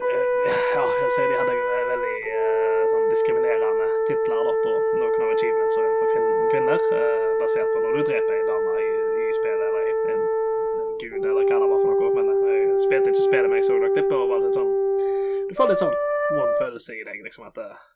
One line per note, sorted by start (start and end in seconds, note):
0.00 2.21 B4
2.22 11.11 A4
11.11 15.56 G4
15.56 16.66 D5